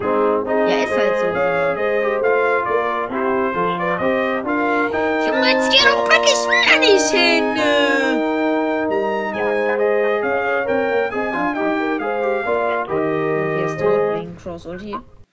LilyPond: <<
  \new Staff \with { instrumentName = "trumpet" } { \time 4/4 \tempo 4 = 135 gis'4 dis''2 f''4 | dis''4 f''4 d''4 c''4~ | c''8 d''8 dis''4 f''4 g''4 | a''4 ais''2 g''4 |
gis''2 g''2 | ais''4 gis''4 dis''4 f''4 | g''4 gis''4 g''4 f''4~ | f''4 dis''2. | }
  \new Staff \with { instrumentName = "horn" } { \time 4/4 dis'4 gis'4 c''4 cis''4 | c''2 ais'4 g'4 | a'8 b'8 c''4 ais'2 | c''4 d''2 ais'4 |
gis'4 ais'2.~ | ais'4 c''2 cis''4~ | cis''4 dis''8 f''8 dis''8 ais'8 c''4 | d''4 ais'2 c''4 | }
  \new Staff \with { instrumentName = "trombone" } { \time 4/4 c'4 dis'4 gis'2~ | gis'8 g'8 f'2 e'4 | f'4 g'4 f'4 dis'4~ | dis'4 f'2 dis'4~ |
dis'4 f'4 dis'2~ | dis'2 gis'2 | ais'4 gis'8 f'8 g'4 gis'8 g'8 | f'4 g'2 gis'4 | }
  \new Staff \with { instrumentName = "tuba" } { \time 4/4 gis4 c'4 gis4 cis'4 | gis4 a4 ais4 c'4 | f4 c'4 d'4 dis'4 | c'4 ais2 dis'8 d'8 |
c'4 d'4 dis'2 | g4 gis2 cis'4 | c'8 ais8 c'8 d'8 dis'4 gis4 | ais4 dis2 gis4 | }
>>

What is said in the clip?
Ja, ist halt so, Simon. ja, das nervt. Aber wenn ich nicht mehr Junge, jetzt geh doch weg, ich will da nicht hin. Sophia hat ganz knapp überlebt. Okay. Sophia ist tot. Sophia ist tot wegen Crows Ulti.